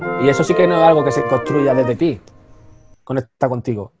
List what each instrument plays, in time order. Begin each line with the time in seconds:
0.00 tuba F3, trombone C4, horn A4, trumpet F5
0.22 tuba G3, horn A#4
0.46 tuba A3, trombone F4, horn C5, trumpet D#5
0.96 tuba A#3, horn A#4, trumpet D5
1.42 tuba D#4, trombone G4, trumpet C5
1.69 tuba C4, trombone D#4, trumpet D5
1.82 trumpet D#5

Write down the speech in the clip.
Y eso sí que no es algo que se construya desde ti. Conecta contigo.